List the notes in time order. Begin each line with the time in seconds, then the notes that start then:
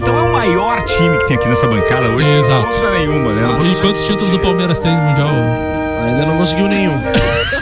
0.00 A#2 A#3 F4 D5
0.41 A#3 F4 A#4
0.68 D#5
0.85 A3 C5 F5
1.30 A#3 A#4 D5
1.74 A3 G4 D#5
1.96 G3
2.18 A3 F4 C5 F5
2.42 D#5
2.61 A#3 A#4 D5
3.05 D#3 G4 D#5
4.40 G3
4.80 A#3 D4 F5
5.26 D#4 G5
5.69 D#3
6.13 D#4
6.77 D4
6.99 C4 A#4 D5
7.25 A#3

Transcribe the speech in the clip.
Então é o maior time que tem aqui nessa bancada hoje, Exato. sem dúvida nenhuma, né? E quantos títulos o Palmeiras tem no Mundial? Ainda não conseguiu nenhum.